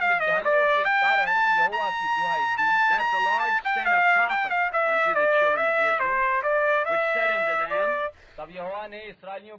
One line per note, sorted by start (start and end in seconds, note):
0.00 0.19 F5
0.19 0.41 D#5
0.44 0.85 D5
0.85 1.26 G5
1.26 1.69 A5
1.71 2.57 A#5
2.57 2.99 A5
2.99 3.39 A#5
3.39 3.60 A5
3.64 3.85 G5
3.85 4.28 F5
4.29 4.49 G5
4.49 4.71 F5
4.72 5.14 E5
5.14 5.56 D5
5.56 5.99 E5
5.99 6.42 C5
6.42 6.85 D5
6.85 7.69 E5
7.69 8.12 D5